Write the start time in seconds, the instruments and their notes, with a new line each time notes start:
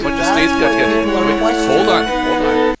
0.00 cello C#4, viola E4, violin C#5 G#5
0.69 cello A3
1.03 cello G#3, violin F#5
1.39 cello A3
2.06 cello B3, viola D#4, violin B4
2.41 violin A4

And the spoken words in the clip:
a bunch of states got together. people are Wait, questioning. Hold on, hold on.